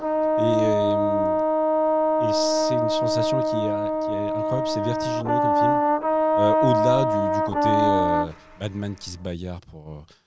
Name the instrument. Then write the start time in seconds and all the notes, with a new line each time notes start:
trombone
0.00 D#4
5.26 D4
6.01 D#4
7.53 D4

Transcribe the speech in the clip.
et, euh, et c'est une sensation qui est, qui est incroyable, c'est vertigineux comme film. Euh, Au-delà du, du côté euh, Batman qui se bagarre pour,